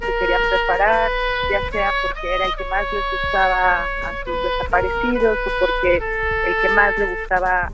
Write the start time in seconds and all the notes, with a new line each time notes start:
0.00 A#4
0.86 B4
1.71 C#5
2.15 D#5
2.57 C#5
4.25 B4
4.71 A#4
5.14 B4
5.99 A4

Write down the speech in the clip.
que querían preparar, ya sea porque era el que más les gustaba a sus desaparecidos o porque el que más le gustaba